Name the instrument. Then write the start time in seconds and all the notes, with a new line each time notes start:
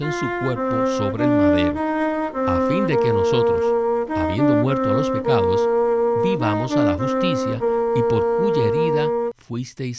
bassoon
0.01 F4
0.55 C4
1.17 D4
1.74 D#4
2.33 C4
2.90 A#3
4.08 D#4
4.36 D4
4.65 C4
5.23 A#3
6.38 D#4
6.69 D4
6.97 C4
7.60 A#3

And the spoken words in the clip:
en su cuerpo sobre el madero, a fin de que nosotros, habiendo muerto a los pecados, vivamos a la justicia y por cuya herida fuisteis